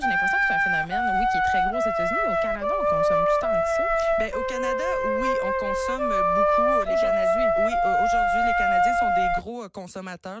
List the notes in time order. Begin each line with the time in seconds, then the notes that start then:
0.01 G5
0.88 F#5
1.71 E5
2.60 D5
3.41 E5
4.31 C5
5.98 D5
6.85 E5
7.69 F5